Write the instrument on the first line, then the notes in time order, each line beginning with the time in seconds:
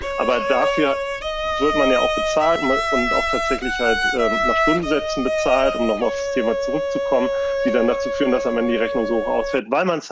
violin
0.01 C#5
1.21 D#5
2.40 E5
3.61 F#5
4.18 E5
4.83 D#5
6.01 C#5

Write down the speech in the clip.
Aber dafür wird man ja auch bezahlt und auch tatsächlich halt ähm, nach Stundensätzen bezahlt, um nochmal aufs Thema zurückzukommen, die dann dazu führen, dass am Ende die Rechnung so hoch ausfällt, weil man es